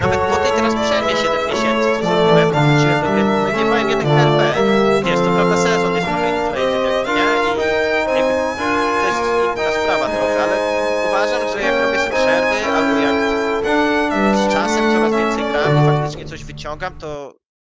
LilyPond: <<
  \new Staff \with { instrumentName = "violin" } { \time 4/4 \tempo 4 = 119 cis''4. d''8 e''4 cis''4 | d''4 f''4 e''2 | d''4 e''4 f''2~ | f''4 dis''4 f''4 g''4 |
gis''2. g''4 | gis''2. g''4 | gis''4 g''2 fis''4 | e''8 fis''16 g''16 fis''4 e''8 d''4. | }
  \new Staff \with { instrumentName = "horn" } { \time 4/4 a'2 b'4 a'4~ | a'2 ais'4 a'8 g'8 | f'4 g'4 a'2 | ais'4 c''4 ais'2 |
c''4 ais'2. | c''2. cis''4 | c''4 ais'8 a'2~ a'8 | b'4 a'2. | }
  \new Staff \with { instrumentName = "trombone" } { \time 4/4 fis'4 e'2. | a4 d'2 cis'4 | a4 ais4 c'2 | d'4 g'4 f'4 dis'4~ |
dis'4 f'2 dis'4~ | dis'2. cis'4 | dis'4 e'2 d'4~ | d'2 cis'4 fis'4 | }
  \new Staff \with { instrumentName = "double bass" } { \time 4/4 fis8 gis8 a4 gis4 a4 | f8 e8 d4 g4 a4 | d4 g4 f2 | ais4 c'4 d'4 dis'4 |
c'4 d'4 ais4 dis'4 | gis2. ais4 | c'4 cis'2 d'4 | g4 a2 d4 | }
>>